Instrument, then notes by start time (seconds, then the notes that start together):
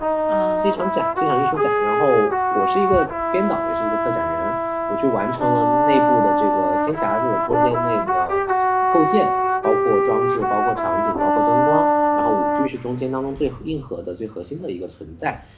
trombone
0.00 D#4
0.78 E4
1.16 F#4
1.56 G#4
2.31 F#4
3.09 E4
5.38 D4
6.93 E4
7.52 D4
7.73 E4
8.07 F#4
8.29 G4
8.48 F#4
9.63 G4
10.41 F#4
10.76 E4
11.17 D4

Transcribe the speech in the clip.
嗯，是一场展，是一场艺术展。然后我是一个编导，也是一个策展人，我去完成了内部的这个黑匣子的空间内的构建。包括装置，包括场景，包括灯光，然后舞剧是中间当中最硬核的、最核心的一个存在。